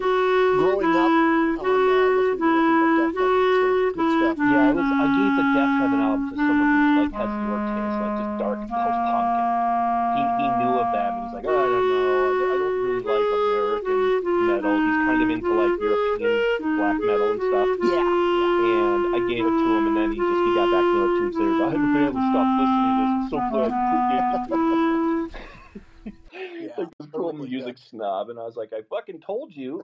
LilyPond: \new Staff \with { instrumentName = "clarinet" } { \time 4/4 \tempo 4 = 76 fis'4 e'4 fis'4 e'4 | fis'4 e'8 d'8 cis'2 | d'4 gis2 ais4~ | ais2~ ais8 fis'4.~ |
fis'8 gis'4 fis'8 f'8 dis'4 f'8 | gis'8 ais'8 dis'8 gis'8 fis'8 f'4.~ | f'8 e'4 f'4. e'8 d'8 | c'4. b16 a16 b4 e'4 | }